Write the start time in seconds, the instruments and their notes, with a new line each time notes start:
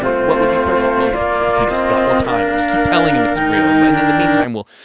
0.00 cello A3 C4, trumpet F4, flute C5
1.12 cello A#3, flute D5
1.69 cello C4, flute D#5
2.25 cello D4, trumpet A#4, flute F5
3.34 cello D#3 D#4, flute G5
3.92 cello D4